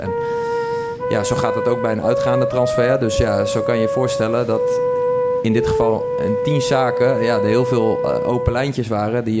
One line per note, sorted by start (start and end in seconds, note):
0.03 0.99 A#4
0.99 1.98 B4
2.00 2.50 C#5
2.50 2.99 D#5
3.01 4.47 C#5
4.47 5.46 B4
5.46 5.95 A4
5.95 8.68 B4